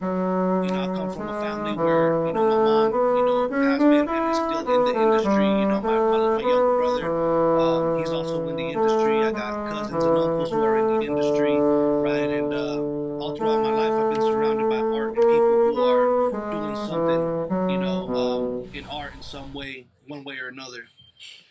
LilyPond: \new Staff \with { instrumentName = "bassoon" } { \time 4/4 \tempo 4 = 103 fis2 gis4 e4 | a4 b4 cis'8 d'8 e'4 | b8 a8 g4 a4 b4 | e2. a4 |
gis4 e4 a4 d4~ | d2. a4~ | a2 ais4 b4 | gis4 e4 fis4 b,4 | }